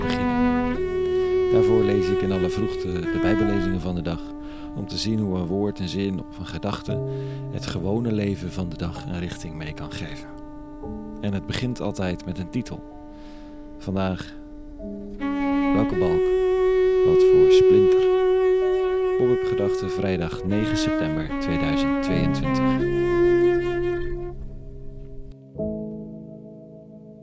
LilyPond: \new Staff \with { instrumentName = "viola" } { \time 4/4 \tempo 4 = 79 b4 fis'2. | e'4 d'2.~ | d'1~ | d'1~ |
d'1 | cis'4 fis'2.~ | fis'2. dis'4 | cis'4. c'8 f'2 | }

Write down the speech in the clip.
beginnen. Daarvoor lees ik in alle vroegte de Bijbellezingen van de dag, om te zien hoe een woord, een zin of een gedachte het gewone leven van de dag een richting mee kan geven. En het begint altijd met een titel. Vandaag, welke balk, wat voor splinter? Pop-up Gedachten vrijdag 9 september 2022.